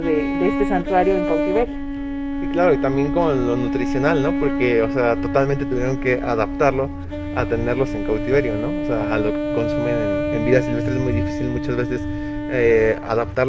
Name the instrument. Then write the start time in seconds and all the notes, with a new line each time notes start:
viola
0.00 C#4
0.84 D4
1.65 C#4
7.09 D4